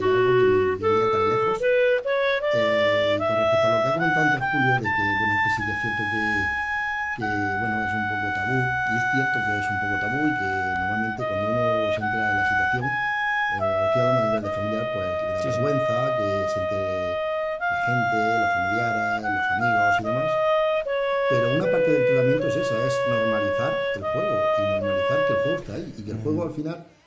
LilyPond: \new Staff \with { instrumentName = "clarinet" } { \time 4/4 \tempo 4 = 75 fis'4 a'4 b'8 cis''8 d''4 | e''4 fis''8 g''8 a''4 gis''4~ | gis''4 fis''2.~ | fis''2 dis''4 fis''4 |
gis''4 e''4 dis''2~ | dis''2 f''2 | fis''8 f''8 dis''4 cis''4 b'4 | cis''2 dis''4 cis''4 | }